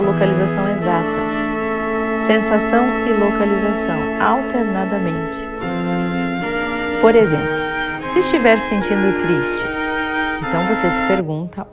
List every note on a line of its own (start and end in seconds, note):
0.00 0.81 E3
0.00 0.81 B3
0.00 0.80 G#4
0.00 5.60 E5
0.80 5.61 A3
0.80 1.58 D4
0.80 6.40 A4
1.58 5.58 C#4
5.60 6.42 F3
5.60 6.40 C4
5.60 7.20 F5
6.40 7.19 A#3
6.40 7.20 D4
6.40 8.01 A#4
7.19 7.99 D#3
7.19 8.80 D#4
7.19 8.00 G5
7.99 8.79 C4
7.99 8.81 C5
7.99 9.60 G#5
8.80 9.62 D4
8.80 9.61 F4
8.80 10.41 A#4
9.62 10.42 D#4
9.62 11.21 D#4
9.62 10.42 G5
10.42 11.21 C4
10.42 11.21 A4
10.42 11.21 F5